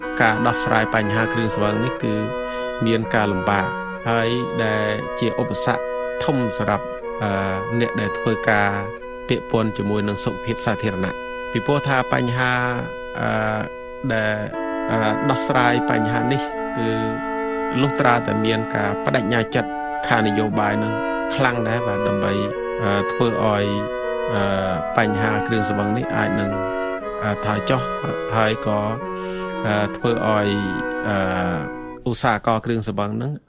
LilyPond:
<<
  \new Staff \with { instrumentName = "flute" } { \time 4/4 \tempo 4 = 60 b'4. cis''8 dis''4 cis''4~ | cis''4 dis''2 cis''4~ | cis''4 dis''2.~ | dis''2~ dis''8 e''4 fis''8~ |
fis''8 e''2. fis''8~ | fis''8 e''4 d''4 cis''4 dis''8~ | dis''8 e''8 fis''4 e''4 dis''4 | cis''2 b'2 | }
  \new Staff \with { instrumentName = "oboe" } { \time 4/4 fis'4 gis'8 ais'8 b'4 ais'4 | cis''4. b'4. cis''4~ | cis''4 b'2.~ | b'2~ b'8 a'4.~ |
a'1 | gis'8 ais'4 b'4 cis''4 b'8~ | b'4 fis'4 gis'8 ais'8 b'4~ | b'4 ais'4 fis'2 | }
  \new Staff \with { instrumentName = "clarinet" } { \time 4/4 dis'4 e'4 fis'2~ | fis'1~ | fis'1~ | fis'2~ fis'8 e'4 d'8~ |
d'8 cis'2. d'8~ | d'8 e'4 fis'2~ fis'8~ | fis'8 b8 cis'8 dis'8 e'8 fis'8 gis'4~ | gis'4 fis'8 e'8 dis'2 | }
  \new Staff \with { instrumentName = "bassoon" } { \time 4/4 b4 e4 b,4 fis4 | ais4 b2 ais4~ | ais4 b2.~ | b2~ b8 cis'4 d'8~ |
d'8 a2. d'8~ | d'8 cis'4 b4 ais4 b8 | ais8 gis8 ais8 c'8 cis'4 gis8 fis8 | e8 cis8 fis4 b,2 | }
>>